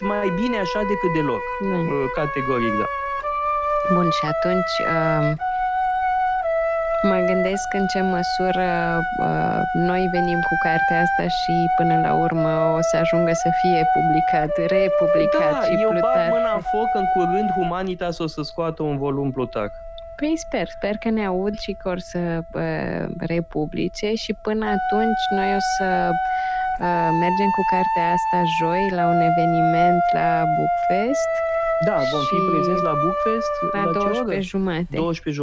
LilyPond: \new Staff \with { instrumentName = "flute" } { \time 4/4 \tempo 4 = 56 b'2 cis''4 d''4 | e''4 fis''4 e''4 fis''4~ | fis''4. g''4 fis''4 e''8~ | e''8 fis''4 d''4 e''4 fis''8~ |
fis''8 e''2.~ e''8~ | e''2. fis''4~ | fis''4 a''2 f''4~ | f''4 e''4 d''2 | }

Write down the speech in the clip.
mai bine așa decât deloc. Da. Uh, categoric, da. Bun, și atunci uh, mă gândesc în ce măsură noi venim cu cartea asta și până la urmă o să ajungă să fie publicat, republicat da, și eu Plutar. bag mâna în foc, în curând Humanitas o să scoată un volum Plutar. Păi sper, sper că ne aud și că or să uh, republice și până atunci noi o să uh, mergem cu cartea asta joi la un eveniment la Bookfest. Da, vom fi prezenți la Bookfest. La, la 12 jumate. 12